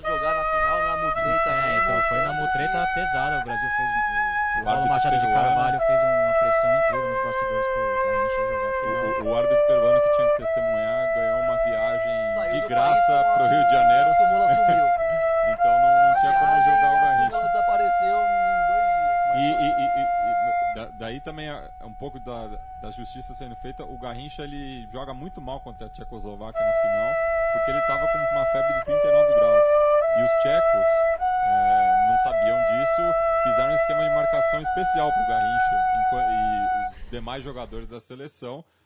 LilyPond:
\new Staff \with { instrumentName = "flute" } { \time 4/4 \tempo 4 = 52 dis''4 e''4 fis''4 gis''4 | fis''4 e''4 c''2 | d''4 e''2 f''4~ | f''4 e''8 f''8 g''4 f''4~ |
f''2 fis''2~ | fis''2. e''4~ | e''4 d''4 e''4 fis''4 | e''2 fis''2 | }